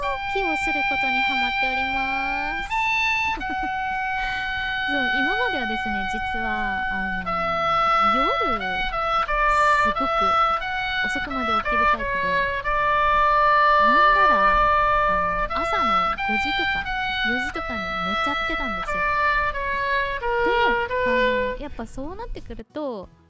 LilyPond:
\new Staff \with { instrumentName = "oboe" } { \time 4/4 \tempo 4 = 89 g''1 | a''4 fis''2.~ | fis''2~ fis''8. e''4~ e''16~ | e''8. fis''8 e''8 d''4 e''4 fis''16~ |
fis''8. e''8 d''8 cis''4 d''4~ d''16~ | d''2. e''4 | g''4 fis''4 e''2 | d''4 cis''4 ais'4 b'4 | }